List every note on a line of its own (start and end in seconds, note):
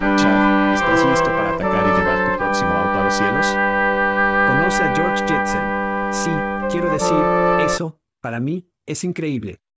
0.00 0.80 G3
0.00 0.81 D4
0.00 1.56 G4
0.00 0.79 B4
0.79 1.60 E3
0.79 1.59 E4
0.79 1.59 C5
1.59 2.39 F#3
1.59 7.78 D4
1.59 2.38 A4
1.59 2.02 D5
2.04 2.39 C5
2.38 6.99 G3
2.38 6.98 G4
2.38 6.59 B4
6.61 6.98 C5
6.98 7.78 F3
6.98 7.78 A4
6.98 7.78 D5